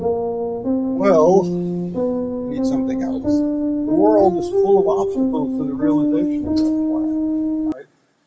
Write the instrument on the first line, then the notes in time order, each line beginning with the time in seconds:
tuba
0.00 A#3
0.64 C4
1.28 F3
1.94 B3
2.56 C4
3.23 D4
3.86 D#4
4.19 F4
4.51 G4
5.15 C4
5.79 D4
6.46 D#4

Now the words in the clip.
Well, you need something else. The world is full of obstacles to the realization of that plan, right?